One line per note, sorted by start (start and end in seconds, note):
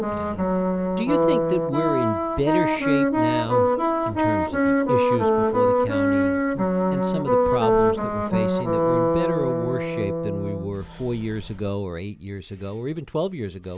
0.00 0.34 G#3
0.37 1.05 F#3
1.05 1.71 E3
1.71 2.40 E4
2.45 2.79 D#4
2.79 3.11 C#4
3.11 3.46 D#4
3.48 3.77 B3
3.77 4.11 E4
4.15 4.50 D#4
4.51 4.85 C#4
4.85 5.18 B3
5.18 5.51 A3
5.51 5.86 B3
5.87 6.56 C#4
6.57 7.24 F#3
7.24 7.59 B3
7.59 7.93 A3
7.96 8.30 G#3
8.30 8.63 F#3
8.63 10.70 E3